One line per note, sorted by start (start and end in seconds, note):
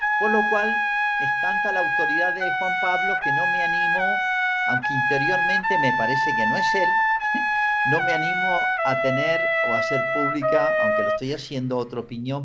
0.00 2.40 G#5
2.40 3.20 F#5
3.21 3.99 G#5
3.99 4.79 F#5
4.81 5.61 G#5
5.63 7.20 A5
7.20 7.99 G#5
7.99 8.78 F#5
8.78 10.38 E5
10.41 11.21 D#5